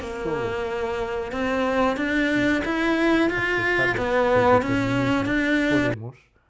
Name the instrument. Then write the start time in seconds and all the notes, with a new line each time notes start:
cello
0.00 A#3
1.32 C4
1.97 D4
2.64 E4
3.30 F4
3.97 B3
4.62 C#4
5.25 D4